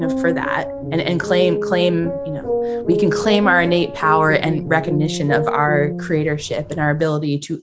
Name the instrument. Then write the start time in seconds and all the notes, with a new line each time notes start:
tuba
0.00 C4
0.41 C#4
0.82 C#3
1.21 G#3
2.02 C#4
2.43 A#3
2.84 G#3
3.23 A#3
3.42 C4
3.64 C#4
4.01 G#3
4.27 F#3
4.44 F3
4.65 C#3
4.84 F3
5.26 A#3
5.66 F3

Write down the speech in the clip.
know for that and, and claim claim you know we can claim our innate power and recognition of our creatorship and our ability to